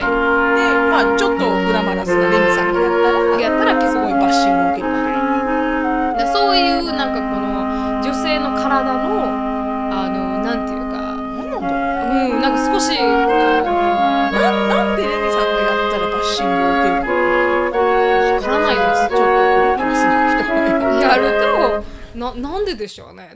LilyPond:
<<
  \new Staff \with { instrumentName = "flute" } { \time 4/4 \tempo 4 = 88 ais'2. c''4 | cis''4 dis''8 f''16 fis''16 f''4 gis''4~ | gis''8 fis''8 f''4 dis''2~ | dis''1~ |
dis''4 f''8 fis''8 gis''4 fis''4 | f''4 dis''2. | f''4 cis''4 fis''4 dis''8 f''8 | fis''4 gis''4 e''4 dis''4 | }
  \new Staff \with { instrumentName = "oboe" } { \time 4/4 f'2 ais'4 a'4 | ais'4 gis'2.~ | gis'1~ | gis'1~ |
gis'2. ais'8 c''8 | cis''2 c''2 | cis''4 gis'4 cis''4 b'4 | cis''4 gis'4. ais'8 c''4 | }
  \new Staff \with { instrumentName = "clarinet" } { \time 4/4 cis'2. f'4~ | f'4 dis'4 cis'4 dis'8 cis'8 | dis'4 cis'4 c'2~ | c'1~ |
c'4 cis'4 dis'4 cis'8 dis'8 | f'8 cis'8 ais'4 gis'2~ | gis'4 f'4 fis'4 gis'4 | fis'4 dis'4 e'8 fis'8 gis'4 | }
  \new Staff \with { instrumentName = "bassoon" } { \time 4/4 ais2 fis4 f4 | ais4 c'4 cis'4 c'4~ | c'4 cis'4 gis2~ | gis1~ |
gis4 cis'4 c'4 ais4 | gis4 g4 gis2 | cis'4 b4 ais4 gis4 | ais4 c'4 cis'4 gis4 | }
>>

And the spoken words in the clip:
はい。でまあ、ちょっとグラマラスなレミさんがやったらやったら結構すごいバッシングを受けるわけだ、はい。だそういうなんかこの女性の体のあのなんていうか。何なんだろうね、うんなんか少しあうん。なんなんでレミさんがやったらバッシングを受けるんだと思う？わからないです。ちょっとグラマラスな人がやったら。やるとななんででしょうね。